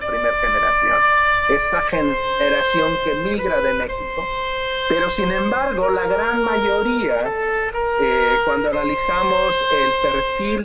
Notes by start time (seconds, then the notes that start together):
0.00 D5
1.91 C5
3.37 B4
3.88 C5
5.81 A#4
7.23 A4
7.73 A#4
8.71 C5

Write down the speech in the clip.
primera generación, esa generación que migra de México. Pero sin embargo, la gran mayoría, eh, cuando analizamos el perfil